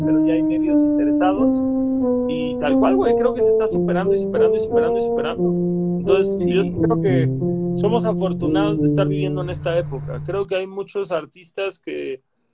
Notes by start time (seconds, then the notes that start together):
0.00 D#4
0.66 D4
1.37 C4
2.01 B3
2.67 C4
3.04 A#3
3.37 A3
3.71 F3
4.03 G3
4.35 A3
4.70 A#3
5.37 F3
6.06 G3
6.39 F3
6.76 E3
7.07 C3
7.40 F3
8.42 D#3
8.75 D3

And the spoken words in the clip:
pero ya hay medios interesados. Y tal cual, güey, creo que se está superando y superando y superando y superando. Entonces, Sí. yo creo que somos afortunados de estar viviendo en esta época. Creo que hay muchos artistas que